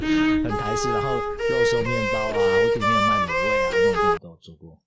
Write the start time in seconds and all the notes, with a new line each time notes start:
0.01 D#4
0.49 G#4
1.39 A#4
1.85 C5
2.33 A#4
2.80 D5
3.27 C5
3.72 A#4
3.94 G#4